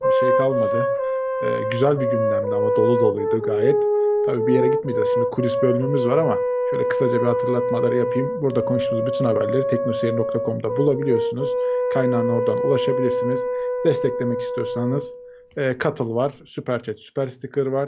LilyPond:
\new Staff \with { instrumentName = "horn" } { \time 4/4 \tempo 4 = 124 c''4 cis''4 c''2 | cis''4 b'4. a'8 gis'4~ | gis'4 a'4 b'4 cis''4 | b'1~ |
b'4. cis''2~ cis''8~ | cis''2 b'8 ais'4 b'8~ | b'1~ | b'1 | }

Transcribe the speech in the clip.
Bir şey kalmadı. E, güzel bir gündemdi ama dolu doluydu gayet. Tabii bir yere gitmeyeceğiz. Şimdi kulis bölümümüz var ama şöyle kısaca bir hatırlatmaları yapayım. Burada konuştuğumuz bütün haberleri teknoseyir.com'da bulabiliyorsunuz. Kaynağına oradan ulaşabilirsiniz. Desteklemek istiyorsanız e, Katıl var, Süper Chat, Süper Sticker var.